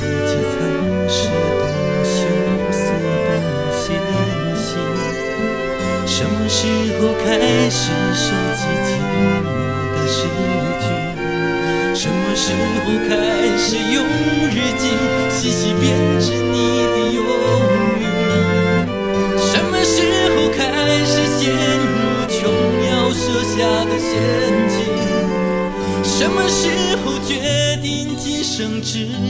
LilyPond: <<
  \new Staff \with { instrumentName = "violin" } { \time 4/4 \tempo 4 = 70 d''1~ | d''4 e''2. | d''4 g''4. f''8 e''4 | f''4 g''4 gis''4. f''8 |
g''4 f''4 dis''4 d''4 | c''4 f''4 d''4 c''4 | d''4 e''4 d''8 c''8 b'4 | c''4 d''8 c''8 b'2 | }
  \new Staff \with { instrumentName = "violin" } { \time 4/4 a'4 b'4 c''4 b'8 c''8 | d''4. c''16 b'16 c''4. b'8 | a'4 d''4 c''8 b'8 c''4~ | c''4 ais'4 c''4 ais'4~ |
ais'4 c''4 a'4 ais'4 | c''4 d''8 c''8 b'4 a'4 | g'2 a'4 b'4 | a'2 g'2 | }
  \new Staff \with { instrumentName = "viola" } { \time 4/4 fis'4. g'8 a'2 | g'1 | fis'8 e'8 d'4 g'2~ | g'4 f'4 dis'4 f'4 |
dis'4 c'4 f'2~ | f'8 g'8 a'4 g'4 e'4 | d'4 c'8 b8 a4 e'4~ | e'4 d'2. | }
  \new Staff \with { instrumentName = "cello" } { \time 4/4 d'8 cis'8 b4 fis4 g8 a8 | b8 g8 c'2. | a8 c'8 b8 a8 g4 c'4~ | c'4 cis'4 c'4 d'4 |
dis'4 a4 f4 ais4 | a8 g8 f4 g4 a4 | b4 c'4 fis4 gis4 | a8 g8 fis4 g2 | }
>>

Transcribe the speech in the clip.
己曾是多么羞涩，多么纤细？什么时候开始收集寂寞的诗句？什么时候开始用日记细细编织你的忧郁？什么时候开始陷入琼瑶设下的陷阱？什么时候决定今生只